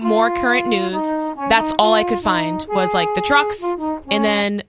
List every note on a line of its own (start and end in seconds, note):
0.01 0.90 F4
0.90 1.34 D#4
1.34 1.55 C#4
1.55 1.78 D#4
1.78 2.21 F4
2.21 2.65 D#4
2.67 3.56 G#4
3.58 3.77 F4
3.77 3.99 D#4
4.04 4.44 C#4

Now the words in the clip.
more current news, that's all I could find was like the trucks, and then